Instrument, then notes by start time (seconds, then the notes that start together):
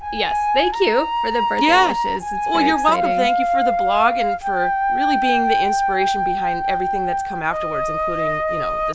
flute
0.00 G#5
0.72 A#5
2.20 G#5
2.94 F5
4.38 G5
7.49 D#5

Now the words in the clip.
yes, thank you for the birthday Yeah. wishes. It's well, you're welcome. Thank you for the blog and for really being the inspiration behind everything that's come afterwards, including, you know, the